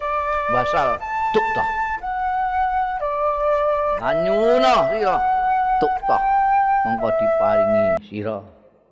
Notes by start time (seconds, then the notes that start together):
0.00 D5
0.99 A5
2.00 F#5
3.00 D5
4.01 E5
4.98 F#5
6.00 G5
6.98 E5